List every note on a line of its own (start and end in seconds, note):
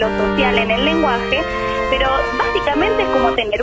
0.00 1.33 G3
0.00 0.67 D4
0.00 0.35 G4
0.00 0.69 A#4
0.35 0.66 G#4
0.66 1.36 G4
0.66 1.34 A#4
0.66 2.02 D#5
1.33 2.00 A3
1.33 2.70 F4
1.33 2.03 C5
2.02 2.70 A#3
2.02 2.70 A#4
2.02 2.70 D5
2.70 3.36 C4
2.70 3.36 D#4
2.70 3.04 G#4
2.70 3.36 D#5
3.05 3.36 G4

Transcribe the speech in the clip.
lo social, en el lenguaje pero básicamente es como tener